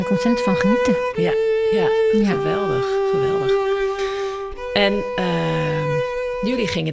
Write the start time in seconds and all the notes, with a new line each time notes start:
0.00 B4
1.14 A4
2.26 G4
4.56 B4